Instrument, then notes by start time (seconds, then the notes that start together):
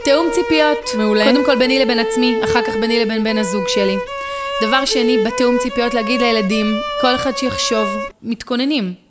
violin
0.00 A#4
0.82 B4
1.62 A4
3.27 B4
4.06 C#5
4.89 A4
5.27 B4
5.68 C#5
6.49 D5
7.29 C#5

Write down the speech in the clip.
תיאום ציפיות. מעולה. קודם כל ביני לבין עצמי, אחר כך ביני לבין בן הזוג שלי. דבר שני, בתיאום ציפיות להגיד לילדים, כל אחד שיחשוב, מתכוננים